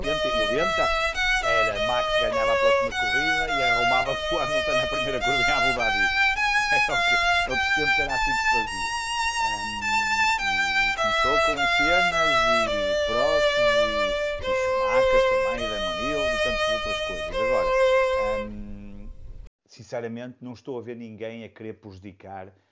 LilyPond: \new Staff \with { instrumentName = "violin" } { \time 4/4 \tempo 4 = 104 dis''4 e''4 fis''8 e''8 dis''4 | cis''4 fis''4 f''4 dis''4~ | dis''4 f''4 g''4 gis''4 | f''4 g''4 a''4 ais''4~ |
ais''4 a''4 g''4 e''4 | f''4 e''4 d''2~ | d''4 c''2 dis''4~ | dis''2 c''2 | }